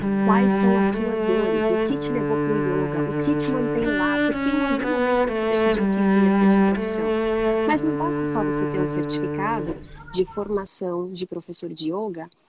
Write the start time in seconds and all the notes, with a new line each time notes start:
0.00 G3
0.93 A3
1.89 D3
3.84 D4
4.32 C#4
4.82 B3
5.28 A3
5.78 G3
6.76 A3
7.72 D3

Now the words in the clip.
quais são as suas dores, o que te levou para o yoga, o que te mantém lá, porque em algum momento você decidiu que isso ia ser sua profissão. Mas não basta só você ter um certificado de formação de professor de yoga